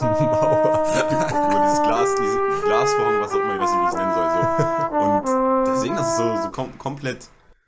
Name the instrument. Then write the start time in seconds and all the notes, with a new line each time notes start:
trombone
0.00 D#4
1.32 D4
1.95 G4
2.61 G#4
3.30 G4
3.60 F4
3.94 E4
4.90 D4
5.22 C4
5.87 E4